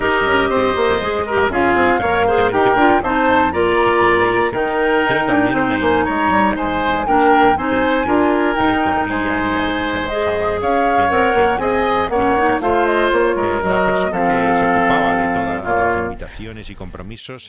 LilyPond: <<
  \new Staff \with { instrumentName = "flute" } { \time 4/4 \tempo 4 = 119 dis''2. f''4~ | f''4 g''4 a''4 ais''4~ | ais''4 g''2~ g''8 gis''8 | ais''4 gis''4 g''4 gis''4~ |
gis''4 g''4 gis''2 | dis''4 f''4 fis''4 gis''4 | fis''4 f''8 dis''8 cis''4 dis''4 | f''2. cis''4 | }
  \new Staff \with { instrumentName = "oboe" } { \time 4/4 ais'4 c''4. ais'8 gis'4 | cis''8 c''8 ais'4 c''4 d''4~ | d''4 ais'2 c''4 | cis''4 c''4 ais'4 c''4 |
ais'2 c''2~ | c''4 cis''2 dis''4 | cis''4 c''4. ais'4. | a'2. f'4 | }
  \new Staff \with { instrumentName = "clarinet" } { \time 4/4 g'2 gis'8 g'8 f'4 | ais'8 gis'8 g'8 f'8 dis'4 f'4~ | f'4 dis'2.~ | dis'2 d'4 dis'4 |
f'4 dis'2. | gis'2 ais'4 gis'4 | cis'8 dis'8 f'2 fis'4 | c'2. ais4 | }
  \new Staff \with { instrumentName = "bassoon" } { \time 4/4 dis'8 cis'8 c'8 ais8 gis4 cis'8 c'8 | ais4 dis'8 d'8 c'4 ais4~ | ais4 dis4 dis'8 d'8 c'8 ais8 | gis8 g8 gis4 ais4 c'4 |
d'4 dis'4 gis2~ | gis4 cis'4 c'8 ais8 c'4 | ais4 a4 ais8 gis8 fis4 | f2. ais,4 | }
>>